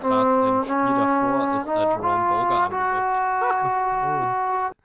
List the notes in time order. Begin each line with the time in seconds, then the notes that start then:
0.00 C4
0.66 C#4
1.65 D#4
2.02 F4
2.70 F#4